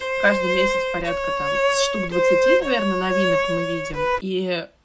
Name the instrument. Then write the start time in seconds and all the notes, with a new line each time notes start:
violin
0.00 C5
1.05 C#5
2.11 C5
2.61 C#5
3.94 B4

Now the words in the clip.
каждый месяц порядка там штук 20, наверное, новинок мы видим. И